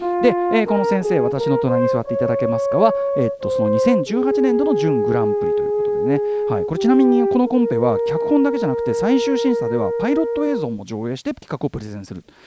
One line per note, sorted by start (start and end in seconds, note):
0.00 0.66 F4
0.66 0.99 A#4
1.01 1.35 G#4
1.36 1.66 A#4
1.66 2.00 C5
2.04 3.39 C#5
3.39 4.06 C5
4.06 6.73 G#4
6.73 7.40 G4
7.42 10.80 A#4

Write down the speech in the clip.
で、えーこの先生私の隣に座っていただけますかは、えーっとその2018年度の準グランプリということでね、はい、これちなみにこのコンペは脚本だけじゃなくて最終審査ではパイロット映像も上映して企画をプレゼンする、